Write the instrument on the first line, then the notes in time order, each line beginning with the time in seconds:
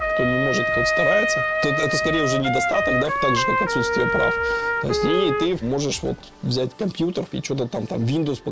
trumpet
0.00 D#5
2.43 F5
2.73 D#5
3.07 C#5
3.36 C5
3.66 A#4
4.89 G#4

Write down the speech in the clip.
кто не может, тот старается. То это скорее уже недостаток, да, так же, как отсутствие прав. То есть и ты можешь можешь вот взять компьютер и что-то там, там Windows, по